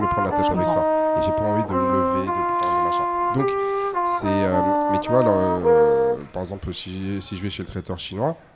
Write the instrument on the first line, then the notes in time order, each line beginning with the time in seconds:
trombone
0.00 F4
0.30 D4
0.55 D#4
1.71 C4
2.26 F4
3.38 G4
3.93 F4
4.22 D#4
4.50 D4
5.04 D#4
5.61 A#3